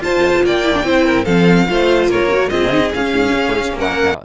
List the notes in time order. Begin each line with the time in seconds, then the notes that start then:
0.00 F4 C5 A5
0.43 A#3 D5 G5
0.64 E4
0.73 D4
0.83 C4 E4 C5
1.04 A#4
1.24 F3 C4 A4 F5
1.67 A3 F4 C5
2.08 A#3 A#4 C#5
2.29 F#4
2.49 C4 F4 G#4 D#5
2.71 D#4
2.94 C#4 F5
3.73 A#3 A#4
3.80 F#5